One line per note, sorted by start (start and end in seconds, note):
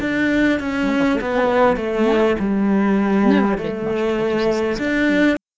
0.00 0.59 D4
0.59 1.19 C#4
1.21 1.76 B3
1.76 2.36 A3
2.38 3.58 G3
3.58 4.78 A3
4.78 5.37 D4